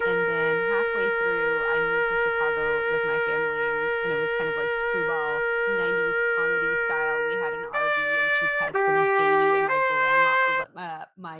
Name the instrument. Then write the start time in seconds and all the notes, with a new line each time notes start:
trumpet
0.00 A#4
7.73 D5
8.74 G4
9.68 C5